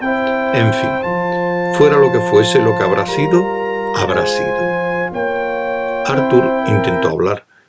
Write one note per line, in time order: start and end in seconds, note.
0.00 1.02 C4
0.00 1.01 E4
0.00 3.07 C5
0.00 1.02 G5
1.01 3.07 F3
1.01 6.10 F4
1.01 3.06 A5
3.07 4.08 G3
3.07 4.09 A#4
3.07 4.08 A#5
4.08 4.58 G#3
4.08 5.11 C5
4.08 5.09 G#5
4.58 5.08 F3
5.11 6.11 A#3
5.11 6.11 C#5
5.11 7.12 G5
6.11 7.12 C4
6.11 7.12 E4
6.11 6.61 C5
6.63 7.12 A#4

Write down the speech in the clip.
En fin, fuera lo que fuese lo que habrá sido, habrá sido. Arthur intentó hablar,